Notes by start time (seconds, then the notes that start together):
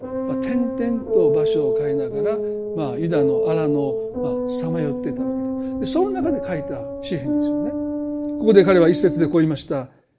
0.02 C4
1.06 A3
2.09 G#3
3.09 A3
4.14 B3
5.17 C4
6.22 C#4
7.24 D4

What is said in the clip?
まあ、点々と場所を変えながら、まあ、ユダの荒野をさまよっていたわけで。すでその中で書いた詩篇ですよね。ここで彼は一節でこう言いました。